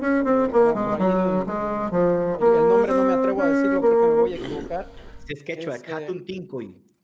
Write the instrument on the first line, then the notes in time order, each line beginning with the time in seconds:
bassoon
0.00 C#4
0.24 C4
0.52 A#3
0.74 G#3
0.98 F#3
1.46 G#3
1.90 F3
2.39 A#3
2.87 C4
3.37 C#4
3.81 A#3